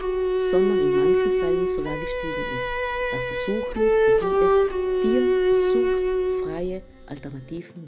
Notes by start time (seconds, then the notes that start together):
0.00 F#4
1.85 B4
3.75 A4
4.21 G4
4.70 F#4